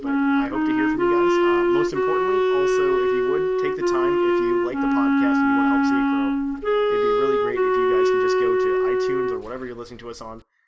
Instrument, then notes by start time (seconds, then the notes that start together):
clarinet
0.00 C#4
0.50 D#4
0.96 F4
1.91 F#4
3.78 F4
4.70 C#4
6.61 G#4
7.53 F#4